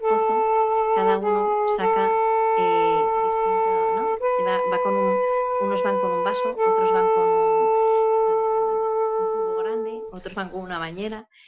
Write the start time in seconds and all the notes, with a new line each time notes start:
0.00 A4
1.19 G#4
1.78 A4
4.19 B4
6.55 A4